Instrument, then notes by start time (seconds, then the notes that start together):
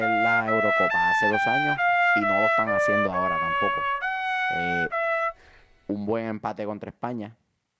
trumpet
0.00 F5
0.46 E5
0.89 A5
1.32 G5
1.77 F5
2.21 E5
2.66 D5
3.12 C#5
4.01 F#5
4.90 E5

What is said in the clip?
la Eurocopa hace dos años. y no lo están haciendo ahora tampoco. Eh, un buen empate contra España,